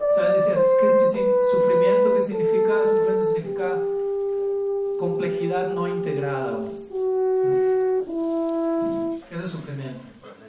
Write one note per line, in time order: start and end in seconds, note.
0.00 0.55 D5
0.55 1.13 C5
1.14 2.30 B4
2.30 3.44 A4
3.44 6.90 G4
6.90 8.05 F#4
8.07 9.22 E4